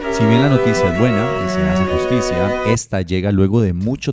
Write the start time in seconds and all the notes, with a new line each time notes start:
0.00 C#4 G4 A#4 E5
0.47 B3 B4
0.92 A#3 F#4 C#5
1.41 F#3
1.87 B3 D#5
2.32 B4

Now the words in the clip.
Si bien la noticia es buena y se hace justicia, esta llega luego de mucho